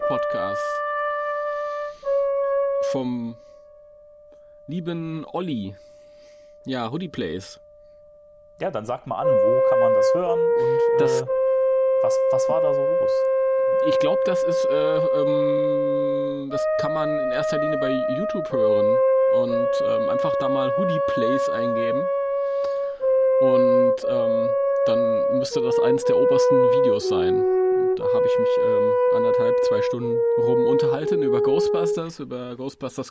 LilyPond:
\new Staff \with { instrumentName = "horn" } { \time 4/4 \tempo 4 = 60 d''2 cis''4 d''4~ | d''1~ | d''4~ d''16 c''4 ais'4 c''8.~ | c''1~ |
c''8 dis''2 c''4 cis''8~ | cis''2. c''4 | cis''4. ais'8 b'4 fis'4 | b'2 ais'4 gis'4 | }